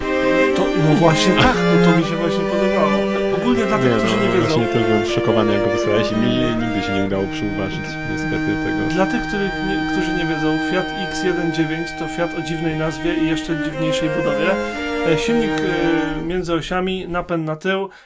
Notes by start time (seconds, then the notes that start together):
0.00 C4 D#4 G4 C5
0.50 D4 G5
0.77 A#3
1.01 G#3 D#4 C5
1.49 F3 G#4 D5
1.55 F5
1.79 C5
2.00 G3 G4 B4 D5
3.54 C4 C5 E5
4.07 A#3
4.57 A3 F4 F5
5.07 A#3 A#4 D5
5.82 G#3
6.09 G3 D#4 D#5
6.35 D#3
6.58 A#3 F5
6.85 D4
7.11 D#3 D#4 G5
12.73 D#4
13.47 D4
13.72 C4 C5
13.98 A#3
14.24 G#3 F5
14.72 A#3 D4 A#4
15.26 D#3 D#4 G5
15.75 D4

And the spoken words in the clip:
Żeby... To, no właśnie tak, to, to mi się właśnie podobało. Ogólnie dla tych, nie, którzy no, nie wiedzą... Właśnie też byłem szokowany, jak go wysłałeś i mi nigdy się nie udało przyuważyć, niestety, tego. Dla tych, których nie, którzy nie wiedzą, Fiat X19 to Fiat o dziwnej nazwie i jeszcze dziwniejszej budowie. E, silnik e, między osiami, napęd na tył,